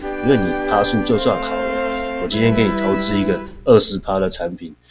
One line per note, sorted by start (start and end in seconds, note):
0.00 1.14 B3
0.00 1.15 D4
0.00 1.12 G4
0.00 1.12 G5
1.12 2.29 A3
1.12 2.30 C4
1.12 2.28 C5
1.12 2.27 F5
2.29 3.45 G3
2.29 3.46 E4
2.29 3.47 B4
2.29 3.45 E5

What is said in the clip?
因为你的趴数就算好了，我今天给你投资一个二十趴的产品，